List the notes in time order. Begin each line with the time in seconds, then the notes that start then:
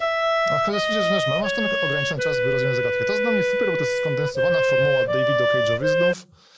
0.00 E5
0.72 D#5
1.43 C#5
2.17 B4
4.34 C5
5.07 D5
5.80 C5